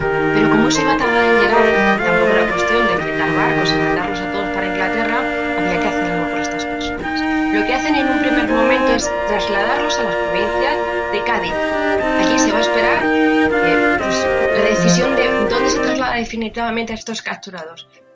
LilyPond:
<<
  \new Staff \with { instrumentName = "trumpet" } { \time 4/4 \tempo 4 = 120 ais'4. c''8 d''4 dis''4 | f''8 dis''8 d''4 dis''2 | f''1~ | f''2 g''2~ |
g''4 gis''4 ais''2~ | ais''1 | a''4 ais''4 g''4 f''4 | dis''2 d''4 c''8 d''16 dis''16 | }
  \new Staff \with { instrumentName = "horn" } { \time 4/4 g'4. a'8 ais'2 | c''4 ais'2.~ | ais'1~ | ais'1~ |
ais'4 c''4 d''2~ | d''2. dis''4~ | dis''4 d''4 ais'2 | c''2 ais'2 | }
  \new Staff \with { instrumentName = "cello" } { \time 4/4 dis'2 f'4 g'4 | f'2 g'2 | d'1~ | d'2 dis'2~ |
dis'2 f'2~ | f'2. g'4 | dis'4 f'4 dis'4 f'4 | g'4 f'2 g'8 dis'8 | }
  \new Staff \with { instrumentName = "cello" } { \time 4/4 dis2 ais4 a8 g8 | a4 ais4 dis2 | ais1~ | ais2 dis'2 |
d'4 c'4 ais2~ | ais2. dis'8 d'8 | c'4 ais4 dis'4 d'4 | c'8 ais8 a8 f8 ais8 c'8 dis'8 c'8 | }
>>